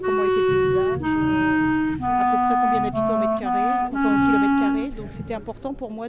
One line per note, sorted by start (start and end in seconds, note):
0.00 0.97 F#4
0.99 1.96 D#4
1.98 2.91 B3
2.91 3.40 A3
3.41 3.90 B3
3.90 4.87 C#4